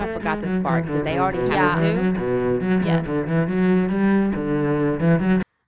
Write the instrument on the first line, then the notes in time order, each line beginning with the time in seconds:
cello
0.00 A3
0.21 G#3
0.43 F#3
0.66 E3
0.87 D3
1.09 C#3
1.32 B2
1.54 D3
1.73 E3
1.93 F#3
2.17 B2
2.61 F#3
2.83 E3
3.06 D3
3.27 E3
3.47 F#3
3.89 G3
4.35 D3
5.00 E3
5.19 F#3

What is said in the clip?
I forgot this part. Did they already have Yeah. a zoo? yes.